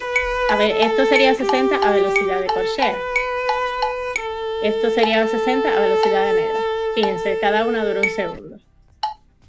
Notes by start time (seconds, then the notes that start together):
0.00 B4
0.68 A4
1.40 G4
2.45 A4
2.78 B4
4.16 A4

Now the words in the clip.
A ver, esto sería 60 a velocidad de corchea. Esto sería 60 a velocidad de negra. Fíjense, cada una dura un segundo.